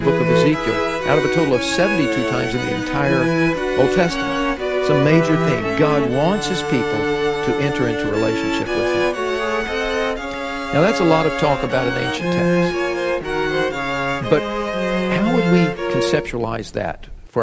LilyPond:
<<
  \new Staff \with { instrumentName = "violin" } { \time 4/4 \tempo 4 = 118 b'4 e''4 fis''4 gis''4 | fis''2 gis''4 fis''4~ | fis''4 d''4 e''2 | fis''1 |
a''4 gis''4 fis''2 | f''2. fis''4 | gis''2 fis''4 f''4 | dis''2 f''4 cis''4 | }
  \new Staff \with { instrumentName = "violin" } { \time 4/4 gis'8 a'8 b'2 cis''4~ | cis''4 b'2. | cis''4 b'2 a'4~ | a'1~ |
a'4 d''4 cis''4 dis''4 | cis''1 | c''4 cis''8 c''8 ais'8 c''8 cis''4 | c''2. ais'4 | }
  \new Staff \with { instrumentName = "viola" } { \time 4/4 e'8 fis'8 gis'4 fis'4 e'4~ | e'4 dis'4 e'4 fis'4 | cis'4 fis'4 g'4 cis'4 | d'1 |
e'4 f'4 fis'8 gis'8 a'4 | gis'2. cis'8 dis'8 | f'2 fis'4 gis'4~ | gis'2 a'4 f'4 | }
  \new Staff \with { instrumentName = "cello" } { \time 4/4 e4 e'4 dis'4 cis'8 b8 | a4 b4 e4 d'4 | ais4 b4 e4 a4 | d2. d'4 |
cis'4 b4 a4 c'4 | cis'2~ cis'8 c'8 ais4 | f4 ais4 dis4 cis4 | gis4 fis4 f4 ais4 | }
>>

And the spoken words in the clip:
book of Ezekiel out of a total of 72 times in the entire Old Testament. It's a major theme. God wants his people to enter into relationship with him. Now, that's a lot of talk about an ancient text. But how would we conceptualize that for